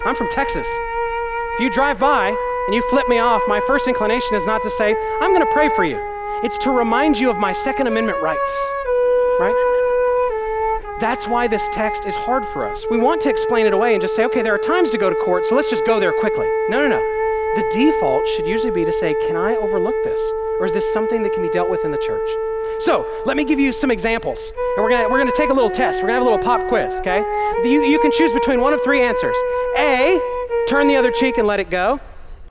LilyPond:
\new Staff \with { instrumentName = "flute" } { \time 4/4 \tempo 4 = 61 ais'2 b'2~ | b'4 a'4 gis'2 | cis''4 b'4. a'8 gis'4~ | gis'4 a'2.~ |
a'1~ | a'1~ | a'4 b'4 fis'4. gis'8 | ais'4 b'2 ais'4 | }